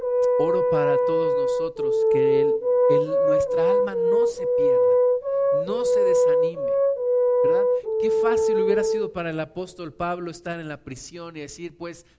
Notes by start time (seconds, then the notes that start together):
0.00 B4
1.76 A4
2.61 B4
3.05 C#5
3.46 B4
3.90 A#4
4.36 B4
5.21 C#5
5.66 B4
6.53 C#5
6.96 B4
7.83 A4